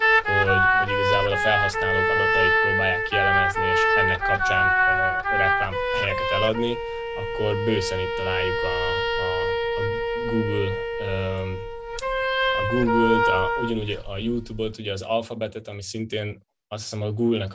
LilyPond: \new Staff \with { instrumentName = "oboe" } { \time 4/4 \tempo 4 = 140 a'8 gis'8 fis'4 b'4 gis'4 | a'2.~ a'16 g'8.~ | g'16 a'4. g'8 fis'4.~ fis'16~ | fis'16 g'4 b'4 c''4 ais'8.~ |
ais'1~ | ais'1~ | ais'1 | c''2 ais'2 | }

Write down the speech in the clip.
hogy, hogy igazából a felhasználók adatait próbálják kielemezni, és ennek kapcsán reklám helyeket eladni, akkor bőszen itt találjuk a, a, a Google a Google-t, a, ugyanúgy a YouTube-ot, ugye az Alphabetet, ami szintén azt hiszem a Google-nek